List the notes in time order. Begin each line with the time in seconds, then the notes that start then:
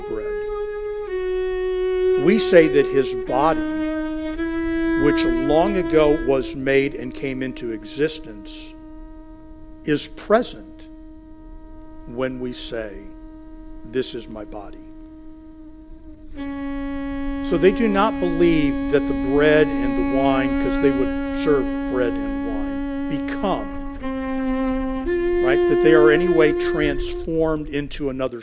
0.00 G#4
1.07 F#4
3.27 D#4
4.36 E4
6.54 D#4
16.35 C#4
24.00 C4
25.06 F4